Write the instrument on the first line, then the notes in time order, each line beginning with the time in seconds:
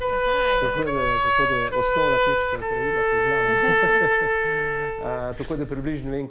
oboe
0.00 B4
0.85 C#5
1.71 B4
2.60 A4